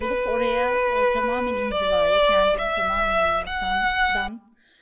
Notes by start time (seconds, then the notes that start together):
0.00 B4
1.71 D5
2.58 E5
3.46 F#5